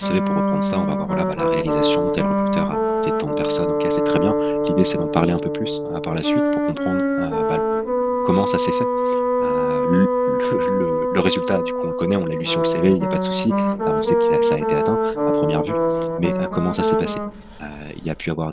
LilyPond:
\new Staff \with { instrumentName = "bassoon" } { \time 4/4 \tempo 4 = 111 g2 fis8 e8 d4 | g4 a4 d2~ | d2.~ d8 d'8~ | d'8 cis'4 a4 b4.~ |
b1~ | b2. e4 | fis4 g8 a8 ais4 a4 | d4 e4 fis8 gis8 a8 gis8 | }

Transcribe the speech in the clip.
CV pour reprendre ça, on va voir, voilà, bah, la réalisation, tel recruteur a recruté tant de personnes. OK, c'est très bien. L'idée, c'est d'en parler un peu plus, par la suite pour comprendre, bah comment ça s'est fait. le, résultat, du coup, on le connaît, on l'a lu sur le CV, il n'y a pas de souci. on sait que ça a été atteint à première vue, mais comment ça s'est passé? Il y a pu avoir